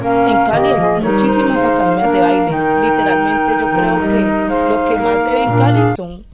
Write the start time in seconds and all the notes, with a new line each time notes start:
0.00 A#3 C#4 A#4 F5
0.51 D#3 A#3 G4 D#5
0.76 F3 G#4
1.01 G3 D#4 A#4 C#5
1.26 C5
1.51 G#3 C5 F5
2.01 A#3 D4 A#4
2.48 D#3 D#4 G5
3.72 F3
4.00 G3 D#5
4.47 G#3 C5 F5
4.99 A#3 A#4
5.46 A#2 D4
5.70 G#4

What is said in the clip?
En Cali hay muchísimas academias de baile. Literalmente yo creo que lo que más se ve en Cali son